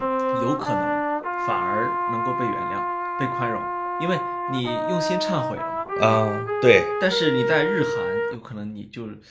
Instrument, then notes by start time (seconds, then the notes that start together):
trombone
0.00 C4
0.64 D4
1.23 F4
4.65 D#4
5.55 E4
5.88 G4
6.46 G#4
7.10 A#4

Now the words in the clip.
有可能反而能够被原谅、被宽容，因为你用心忏悔了嘛。啊，对，但是你在日韩，有可能你就